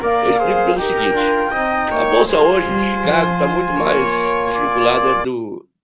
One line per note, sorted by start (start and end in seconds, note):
0.00 0.76 A#3
0.00 0.38 A#4
0.00 0.39 D5
0.00 0.76 F5
0.39 0.76 G#4
0.39 0.76 C5
0.76 1.12 D#4
0.76 1.15 G4
0.76 1.50 A#4
0.76 2.26 G5
1.12 1.50 D4
1.12 1.52 F4
1.50 1.89 C4
1.50 2.28 D#4
1.50 1.88 D#5
1.90 2.27 A#3
1.90 2.25 C#5
2.25 2.65 G#3
2.25 5.25 F4
2.25 3.75 C5
2.25 5.25 G#5
2.67 3.03 G3
3.03 3.76 F3
3.76 5.25 A#3
3.76 4.51 C#5
4.54 5.25 D5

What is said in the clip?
Eu explico pelo seguinte: a bolsa hoje de Chicago está muito mais desvinculada do,